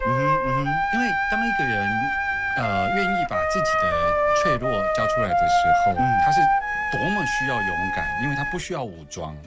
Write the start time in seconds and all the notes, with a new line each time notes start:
0.00 C5
0.64 G5
2.62 F5
3.30 D#5
3.91 D5
4.61 D#5
5.27 F5
5.95 G5
6.60 G#5